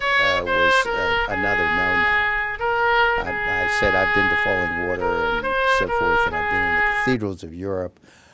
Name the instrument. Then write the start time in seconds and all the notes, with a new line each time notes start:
oboe
0.00 C#5
0.46 C5
0.84 A#4
1.29 G#4
2.59 A#4
3.25 G#4
5.00 A#4
5.42 C5
5.87 A#4
6.31 G#4